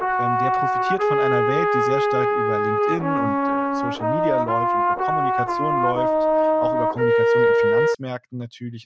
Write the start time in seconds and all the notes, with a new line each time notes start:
0.00 F#4
0.98 G#4
2.99 C#4
4.00 D#4
4.47 F4
4.98 F#4
5.47 F4
5.95 D#4
6.97 A#4